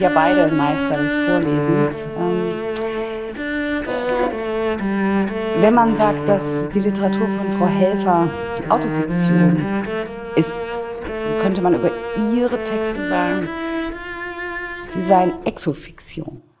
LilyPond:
\new Staff \with { instrumentName = "cello" } { \time 4/4 \tempo 4 = 125 d'4 cis'4 d'4 d4 | a2. d'4 | b4 a4 g4 a4 | d2 g2~ |
g4 ais4 dis4 f4 | g8 a8 ais2 a4 | ais2 a4 d'4 | e'4 f'2 e'4 | }